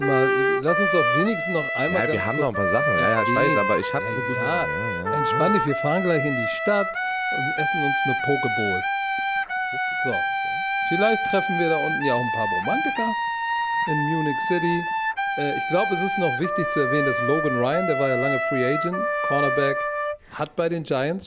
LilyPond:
\new Staff \with { instrumentName = "trumpet" } { \time 4/4 \tempo 4 = 95 g'4 d''4 e''2 | d''4 c''4 b'2 | a'4 e''2 fis''4 | g''4 fis''4 g''4 fis''4 |
g''2. a''4 | g''8 ais''4. a''2 | g''2 d''2 | e''2 d''2 | }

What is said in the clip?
mal, lass uns doch wenigstens noch einmal. Ja, wir haben noch ein paar Sachen. Ja, ja, ich weiß, aber ich habe ja, nur ja. Ja, ja. Entspann dich, wir fahren gleich in die Stadt und essen uns eine Pokeball. So. Vielleicht treffen wir da unten ja auch ein paar Romantiker in Munich City. Äh, ich glaube, es ist noch wichtig zu erwähnen, dass Logan Ryan, der war ja lange Free Agent, Cornerback, hat bei den Giants